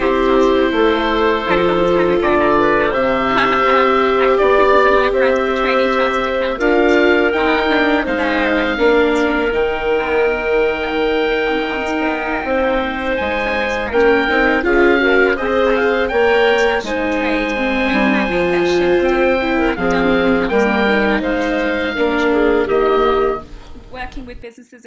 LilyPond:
<<
  \new Staff \with { instrumentName = "oboe" } { \time 4/4 \tempo 4 = 82 c''2. d''4 | e''2 d''4 e''4~ | e''4 f''4 g''4 f''4~ | f''4 g''2.~ |
g''2 gis''4 g''4 | f''4 dis''8 f''8 g''4 gis''4~ | gis''2 g''4 f''4 | g''4 f''2 dis''4 | }
  \new Staff \with { instrumentName = "clarinet" } { \time 4/4 g'4 a'2~ a'8 b'8 | c''2 d''4 c''4~ | c''4 ais'2 c''4 | ais'1~ |
ais'4 c''2 ais'4 | gis'8 ais'8 c''4 cis''4 c''4~ | c''2~ c''8. ais'16 gis'4 | ais'4 c''4 ais'8 gis'8 g'4 | }
  \new Staff \with { instrumentName = "viola" } { \time 4/4 e'2 f'2 | g'1~ | g'4 f'4 dis'8 d'8 dis'4 | d'4 dis'2.~ |
dis'2. cis'8 dis'8 | f'8 fis'8 gis'4 ais'4 dis'4 | c'4 f'4. e'8 c'4 | ais8 dis'4. d'4 ais4 | }
  \new Staff \with { instrumentName = "bassoon" } { \time 4/4 c'4 a4 f4 d4 | c4 c'4 b4 c'4~ | c'4 d'4 dis'4 gis4 | ais4 dis2. |
dis'4 c'4 gis4 ais8 c'8 | cis'4 c'4 ais4 gis4~ | gis8 g8 f4 c'4 f4 | g4 gis4 ais4 dis4 | }
>>